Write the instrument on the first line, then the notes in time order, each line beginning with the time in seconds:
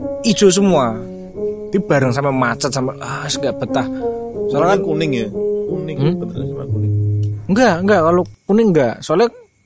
tuba
0.00 C#4
0.67 F#3
1.35 G#3
1.99 C#3
3.32 C#4
3.68 C4
4.00 A#3
4.34 G#3
4.64 G3
5.33 G#3
5.69 F#3
6.01 F3
6.35 C#3
6.68 G#2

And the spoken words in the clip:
hijau semua. Di bareng sampai macet sampai ah nggak betah. Soalnya kan kuning ya? Kuning Hmm? beneran sama kuning. Enggak enggak kalau kuning enggak soalnya